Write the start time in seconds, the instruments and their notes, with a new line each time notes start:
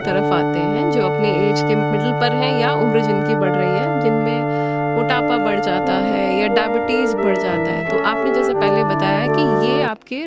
0.00 tuba D3, trombone D4, horn A4, trumpet F#5
3.43 trumpet F5
5.12 tuba D4
5.82 tuba C4
6.48 tuba A#3, horn A#4
6.87 tuba A3
7.16 tuba G3, trumpet E5
7.51 tuba E3
7.86 tuba A3, trombone C#4, horn A4
8.20 horn G4
8.52 tuba D3, trombone D4, trumpet D5
8.86 horn E4
9.22 trombone A3, horn F#4